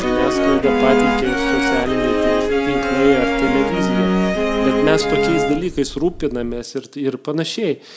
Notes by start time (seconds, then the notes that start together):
0.00 B3 D#4 F#4 D#5
0.32 A#3 C#4
0.61 G#3 B3 G#4 F5
1.22 A#3 C#4 A#4 F#5
1.85 C4 D#4 G#4 D#5
2.49 C#4 F5
2.81 C4
3.11 A#3 A#4
3.44 G#3
3.72 F#3 D#5
4.34 G#3 C4 G#4
4.97 C#3 G#3 F5